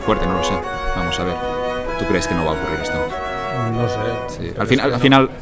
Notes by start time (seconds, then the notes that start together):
0.00 B3 F4 G#4 C#5
0.62 A#3 F#4 C#5 F#5
1.25 B3 B4 D#5
1.85 E4 G#5
2.17 D#4
2.47 C#4 A#4 F#5
2.78 B3 D#4 B4
3.09 A#3 F#4 C#5 E5
3.72 B3 B4 D#5